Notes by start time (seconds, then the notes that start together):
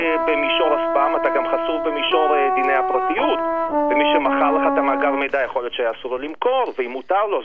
0.00 E4
2.11 F#4
3.20 E4
3.70 D4
4.22 C#4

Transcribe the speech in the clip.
במישור הספאם, אתה גם חשוף במישור אה, דיני הפרטיות. ומי שמכר לך את המאגר מידע יכול להיות שהיה אסור לו למכור, ואם מותר לו,